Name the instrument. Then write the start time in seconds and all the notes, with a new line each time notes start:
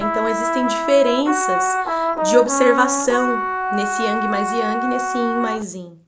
trombone
0.00 E4
1.26 F#4
1.86 E4
2.17 D#4
2.46 C#4
3.11 F#4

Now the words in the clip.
Então existem diferenças de observação nesse yang mais yang, nesse yin mais yin.